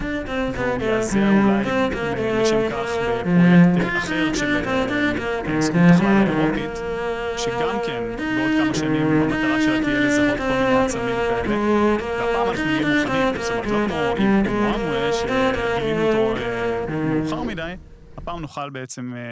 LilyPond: \new Staff \with { instrumentName = "cello" } { \time 4/4 \tempo 4 = 110 d'8 c'8 b8 a8 g4 c'8 ais8 | a4 ais4 f4 f'8 dis'8 | d'8 c'8 d'8 ais8 dis8 f8 g8 dis8 | ais2. dis'4 |
dis4 dis'4 d'4 c'4 | ais4 gis4 ais4 dis'8 d'8 | c'8 ais8 gis8 ais8 g8 gis8 ais4 | c'8 ais8 a4 ais4 dis4 | }